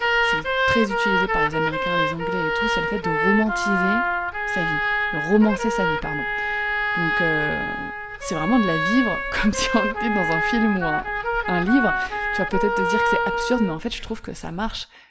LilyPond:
\new Staff \with { instrumentName = "oboe" } { \time 4/4 \tempo 4 = 139 ais'4 c''4 ais'4 a'8 ais'8 | c''4 ais'2 a'4 | f'2 gis'2~ | gis'8 ais'16 c''16 ais'4 gis'2~ |
gis'2. cis''4~ | cis''2 c''4 gis'4~ | gis'4 fis'8 gis'8 ais'8 gis'8 fis'4 | gis'4 ais'2. | }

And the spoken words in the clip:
c'est très utilisé par les Américains, les Anglais et tout, c'est le fait de romantiser sa vie, de romancer sa vie, pardon. Donc euh, c'est vraiment de la vivre comme si on était dans un film ou un, livre. Tu vas peut-être te dire que c'est absurde, mais en fait je trouve que ça marche